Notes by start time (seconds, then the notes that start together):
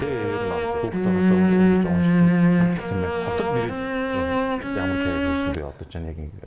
0.00 A#3
0.92 F#3
1.83 F3
2.79 A#3
3.68 C4
4.62 C#4